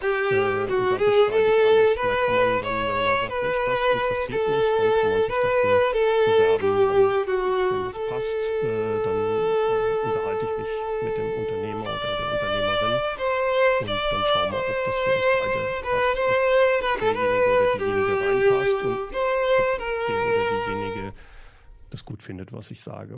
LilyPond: \new Staff \with { instrumentName = "violin" } { \time 4/4 \tempo 4 = 91 g'4 fis'8 gis'8 a'4 b'4 | cis''4 b'4. a'4. | b'4 a'4 g'4 fis'4 | a'1~ |
a'2 d''2 | c''4 d''4 c''2 | b'8 c''4 b'16 a'16 b'4 g'4~ | g'4 c''4 ais'2 | }